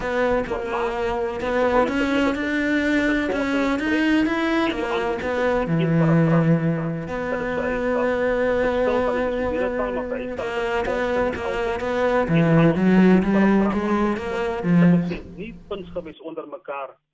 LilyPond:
\new Staff \with { instrumentName = "cello" } { \time 4/4 \tempo 4 = 127 b4 ais2 b4 | cis'4 d'2 cis'4 | dis'4 e'4 ais4 b4 | e2. b4~ |
b1~ | b2 ais4 b4 | ais4 b4 e4 fis4 | g4 gis4 ais4 f4 | }